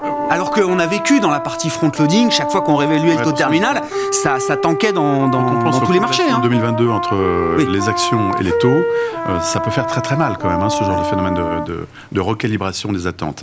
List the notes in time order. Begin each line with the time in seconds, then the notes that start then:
0.00 D4
0.65 E4
1.94 D4
3.90 G4
5.19 F4
6.51 D#4
6.84 F4
7.17 G4
7.78 F4
8.48 A#4
9.12 E4
10.39 D4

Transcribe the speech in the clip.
Euh, Alors qu'on a vécu dans la partie front-loading, chaque fois qu'on réévaluait le taux terminal, ça, ça tanquait dans, dans, tous les marchés. En 2022, hein. entre euh, les actions et les taux, euh, ça peut faire très très mal quand même, hein, ce genre de phénomène de, de, recalibration des attentes.